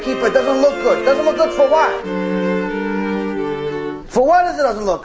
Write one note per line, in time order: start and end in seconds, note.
0.00 0.36 C4
0.00 0.70 G4
0.00 0.67 D#5
0.06 1.69 C5
0.36 0.69 A#3
0.69 1.35 A3
0.69 1.69 F4
0.69 1.02 F5
1.02 1.35 D#5
1.35 2.03 A#3
1.35 2.02 D5
1.69 2.02 G4
1.69 2.02 A#4
2.02 2.70 F#3
2.02 4.03 D4
2.02 3.02 A4
2.02 2.69 C5
2.69 3.35 G3
2.69 3.35 A#4
3.02 3.68 G4
3.35 4.02 D3
3.35 4.03 A4
3.70 4.03 F#4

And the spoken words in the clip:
kippah. It doesn't look good. Doesn't look good for what? For what is it doesn't look